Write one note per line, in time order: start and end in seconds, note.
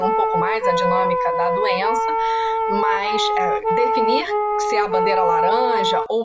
0.00 0.60 A4
0.60 1.80 B4
1.80 2.99 A4
2.99 3.60 G#4
3.62 4.23 A4
4.26 4.87 G#4
4.88 6.06 A4